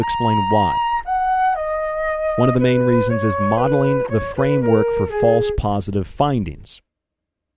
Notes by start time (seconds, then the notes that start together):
0.00 A#5
1.05 F#5
1.55 D#5
2.59 B4
3.09 C#5
3.56 B4
4.09 C#5
4.36 B4
4.61 A#4
5.09 G#4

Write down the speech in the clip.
explain why. One of the main reasons is modeling the framework for false positive findings.